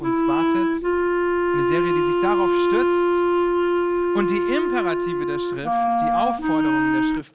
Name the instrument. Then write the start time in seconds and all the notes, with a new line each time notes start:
clarinet
0.00 E4
0.81 F4
5.61 A#3
6.39 D#4